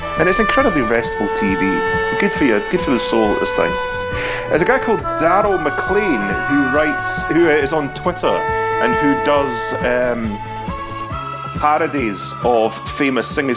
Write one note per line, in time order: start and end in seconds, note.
0.00 0.91 D5
0.96 2.74 A4
2.74 4.56 B4
4.57 5.02 A4
5.02 5.48 E4
5.50 8.22 F#4
8.22 10.04 A4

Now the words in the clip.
And it's incredibly restful TV. Good for you, good for the soul at this time. There's a guy called Daryl McLean who writes, who is on Twitter and who does um, parodies of famous singers.